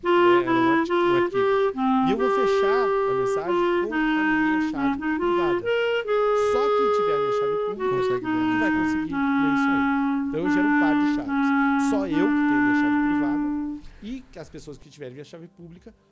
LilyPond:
\new Staff \with { instrumentName = "clarinet" } { \time 4/4 \tempo 4 = 139 f'4 e'4 f'4 g'4 | c'4 g'2. | f'4 dis'2 cis'8 dis'8 | f'4 ais'4 gis'2~ |
gis'2 fis'4 dis'4~ | dis'4 cis'2. | d'2 cis'2 | d'1 | }